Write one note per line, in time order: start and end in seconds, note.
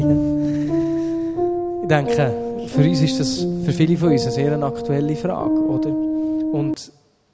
0.00 0.67 D4
0.68 1.35 E4
1.36 2.03 F4
2.03 2.71 A#3
2.73 3.36 C4
3.36 4.04 F3
4.04 5.39 A#3
5.41 6.74 D#4